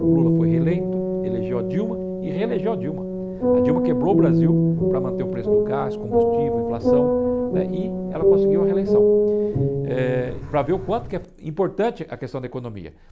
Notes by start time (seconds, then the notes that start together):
0.00 E3
0.68 F#3
3.41 B3
4.09 E3
4.79 F#3
5.44 G#3
6.11 A#3
6.84 B3
7.51 F#3
8.20 G3
8.85 G#3
9.54 C#3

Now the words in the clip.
Lula foi reeleito, elegeu a Dilma e reelegeu a Dilma. A Dilma quebrou o Brasil para manter o preço do gás, combustível, inflação, né, e ela conseguiu a reeleição. É, para ver o quanto que é importante a questão da economia.